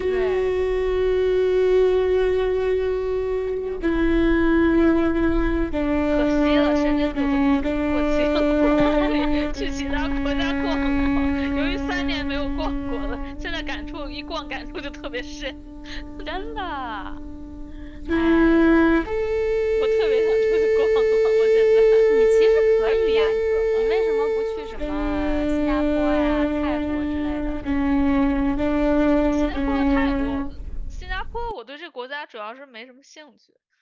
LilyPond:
\new Staff \with { instrumentName = "viola" } { \time 4/4 \tempo 4 = 63 fis'1 | e'2 d'4. cis'8 | d'2 cis'2~ | cis'2 d'2~ |
d'2. e'4 | a'1~ | a'2 d'2~ | d'4 cis'4 d'4 cis'4 | }